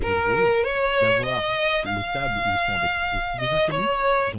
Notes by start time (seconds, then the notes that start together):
0.02 A#4
0.64 C#5
1.23 D#5
1.85 F5
3.38 D#5
3.70 C#5